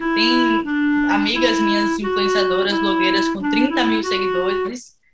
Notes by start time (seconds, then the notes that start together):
0.00 E4
0.64 D4
1.33 E4
2.00 F#4
2.68 E4
3.39 D4
3.69 E4
4.02 F#4